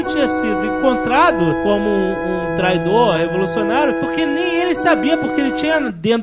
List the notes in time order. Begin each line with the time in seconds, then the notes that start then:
0.00 D#4 F#4 B4 F#5
1.22 E4 G#5
2.42 E3
3.54 E4
4.74 D#4 F#4 F#5